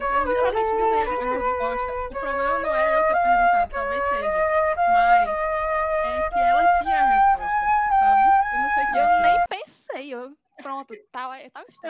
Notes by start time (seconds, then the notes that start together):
0.00 C#5
0.25 B4
0.53 A4
1.05 B4
2.13 C#5
2.63 D#5
3.13 F5
3.72 C#5
4.22 D#5
4.76 F5
5.25 D#5
6.31 F5
6.84 G5
7.39 G#5
7.91 G5
8.41 G#5
8.93 F5